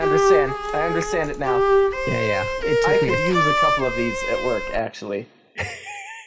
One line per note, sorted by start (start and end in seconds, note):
0.01 0.45 G4
0.45 1.41 G#4
1.44 1.92 G4
1.92 2.61 C5
2.61 3.08 A#4
3.08 3.32 C5
3.34 3.80 D5
3.80 4.75 C5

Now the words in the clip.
understand. I understand it now. Yeah, yeah. It took I me. could use a couple of these at work, actually.